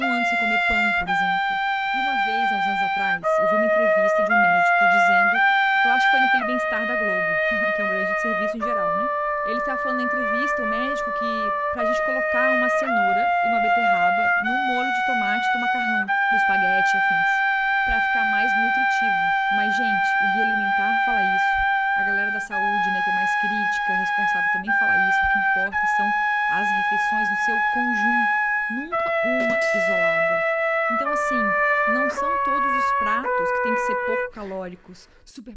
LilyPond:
\new Staff \with { instrumentName = "trumpet" } { \time 4/4 \tempo 4 = 56 f''4 g''2 dis''4 | f''4 g''4 dis''2 | d''2. dis''4 | f''4. fis''4. g''4~ |
g''1~ | g''4 gis''2 g''4 | gis''2. e''4~ | e''4 d''4 cis''4 b'4 | }